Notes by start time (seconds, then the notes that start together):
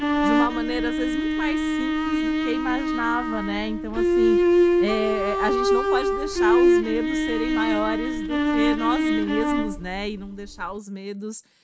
0.00 D4
0.49 D#4
3.96 F4
4.87 G4
6.35 F4
6.83 D#4
8.29 D4
8.77 D#4
9.27 D4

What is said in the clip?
de uma maneira, às vezes, muito mais simples do que imaginava, né? Então, assim, é, a gente não pode deixar os medos serem maiores do que nós mesmos, né? E não deixar os medos